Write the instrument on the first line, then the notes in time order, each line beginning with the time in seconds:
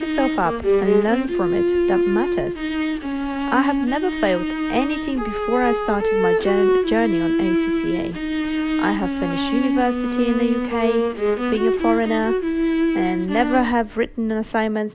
viola
0.00 D#4
0.44 A#3
0.63 G3
0.83 G#3
1.07 C4
1.28 F4
2.55 D#4
3.01 C#4
3.87 D#4
5.17 G#4
6.00 A4
6.43 F#4
6.83 E4
8.14 D#4
8.98 C#4
9.85 B3
10.70 A#3
11.17 G#3
11.37 B3
11.55 F#4
11.79 E4
12.05 D#4
12.24 F#4
12.42 E4
13.27 D4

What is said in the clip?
yourself up and learn from it that matters. I have never failed anything before I started my journey on ACCA. I have finished university in the UK, being a foreigner, and never have written assignments